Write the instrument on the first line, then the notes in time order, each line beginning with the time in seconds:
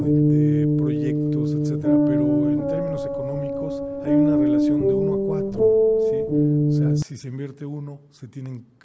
tuba
0.00 D3
1.83 D4
2.57 C#4
4.04 D4
4.79 G3
5.57 A3
6.28 D3